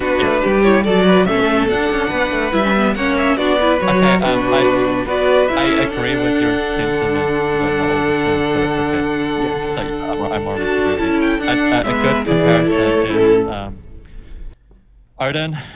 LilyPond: <<
  \new Staff \with { instrumentName = "violin" } { \time 4/4 \tempo 4 = 142 b'4. cis''8 d''4 e''4 | fis''2 e''4 fis''8 e''8 | d''4 cis''4 b'2 | d''4 e''4 fis''2~ |
fis''1~ | fis''1~ | fis''4 a''4. g''8 fis''4 | e''4 d''4 cis''4 a'4 | }
  \new Staff \with { instrumentName = "violin" } { \time 4/4 fis'4 g'4 a'8 b'8 a'4~ | a'4 b'2 cis''4 | fis'8 b'4 ais'8 fis'2 | b'4. a'2~ a'8~ |
a'1~ | a'1~ | a'1 | b'4 gis'4 a'4 e'4 | }
  \new Staff \with { instrumentName = "viola" } { \time 4/4 d'4. e'8 fis'4 cis'4 | d'2 e'16 cis'16 b8 cis'4 | d'8 e'8 fis'4 d'2 | fis'4 e'4 d'2~ |
d'1~ | d'1~ | d'4 fis'4 e'4 d'4 | b4 e'2 cis'4 | }
  \new Staff \with { instrumentName = "cello" } { \time 4/4 b8 a8 g4 fis4 a4 | d'8 cis'8 b8 a8 g4 ais4 | b4 fis4 b,2 | b4 cis'4 d'2 |
d1~ | d1~ | d4 d'4 cis'4 d'4 | gis4 e4 a4 a,4 | }
>>